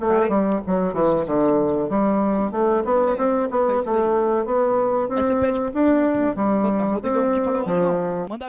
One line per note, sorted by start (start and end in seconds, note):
0.00 0.28 A3
0.28 0.60 G3
0.66 0.93 F#3
0.93 1.25 E3
1.26 1.89 D3
1.89 2.51 G3
2.51 2.83 A3
2.84 3.16 B3
3.17 3.49 C4
3.50 3.82 B3
3.85 4.45 A3
4.45 5.08 B3
5.08 5.72 C4
5.73 6.36 D4
6.36 6.99 G3
7.02 7.65 C4
7.65 8.27 F3